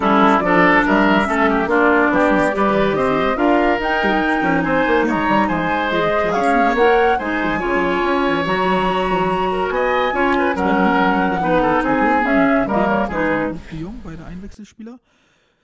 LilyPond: <<
  \new Staff \with { instrumentName = "flute" } { \time 4/4 \tempo 4 = 142 a'4 d''4 e''2 | d''2. dis''4 | f''4 g''2 gis''4 | ais''4 gis''4 dis''4 f''4 |
fis''4 gis''2. | ais''2. gis''4~ | gis''4 fis''2. | gis''4 e''4 dis''8 cis''8 b'4 | }
  \new Staff \with { instrumentName = "oboe" } { \time 4/4 e'4 a'4 ais'4 a'8 g'8 | f'4 g'4 b'4 c''4 | ais'2. c''4 | cis''4 c''2 cis''4~ |
cis''4 c''4 cis''2~ | cis''2~ cis''8 ais'8 dis''4 | cis''8 b'8 ais'2 b'8 a'8 | gis'2 ais'4 gis'4 | }
  \new Staff \with { instrumentName = "clarinet" } { \time 4/4 cis'4 d'2 cis'4 | d'2 g'2 | f'4 dis'2.~ | dis'2 gis'2 |
ais'4 dis'4 f'2 | fis'1 | f'4 cis'2 dis'4~ | dis'4 cis'4 ais4 dis'4 | }
  \new Staff \with { instrumentName = "bassoon" } { \time 4/4 g4 f4 g4 a4 | ais4 b4 g4 c'4 | d'4 dis'4. cis'8 c'8 ais8 | gis8 g8 gis2 cis'4 |
ais4 gis4 cis4 cis'4 | fis2. b4 | cis'4 fis2 b4 | c'4 cis'4 g4 gis4 | }
>>